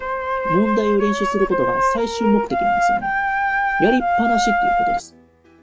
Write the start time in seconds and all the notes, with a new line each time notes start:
0.00 C5
0.98 C#5
1.50 C5
1.97 A#4
2.50 F5
3.00 G5
3.99 F5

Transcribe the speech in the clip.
問題を練習することが最終目的なんですよね。やりっぱなしっていうことです。